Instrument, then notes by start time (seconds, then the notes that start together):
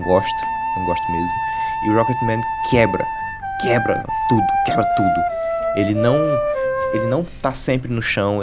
flute
0.00 A5
3.41 G5
4.07 A5
4.37 G5
4.68 F5
5.29 E5
5.93 D5
6.54 C5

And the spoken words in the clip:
gosto, não gosto mesmo. E o Rocketman quebra, quebra tudo, quebra tudo. Ele não, ele não tá sempre no chão,